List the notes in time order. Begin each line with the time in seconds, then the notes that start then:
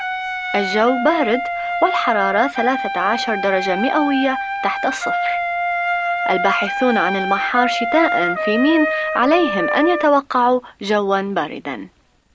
0.00 F#5
0.86 F5
2.54 G5
5.00 F5
6.67 G5
7.53 F5
8.35 D#5
9.20 D5